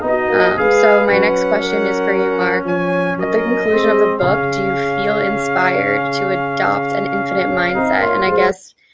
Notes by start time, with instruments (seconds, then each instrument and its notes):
0.00 tuba B3, trombone D#4
0.07 horn F#4, trumpet D#5
0.28 tuba A#3
0.56 tuba G#3, trombone G#4, horn B4, trumpet F5
1.06 tuba F#3, trombone C#4, trumpet F#5
1.60 horn A#4
2.64 tuba F3, horn C#5, trumpet G#5
3.16 tuba F#3, horn A#4, trumpet D#5
3.69 tuba G#3, trombone C4, horn G#4
4.18 tuba C#3, trumpet F5
4.24 trombone C#4
7.48 tuba C#4
7.73 tuba C4, trombone D#4
7.98 tuba A#3, trombone F4, horn C#5
8.26 tuba G#3, horn C5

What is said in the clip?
Um, so my next question is for you, Mark. At the conclusion of the book, do you feel inspired to adopt an infinite mindset? And I guess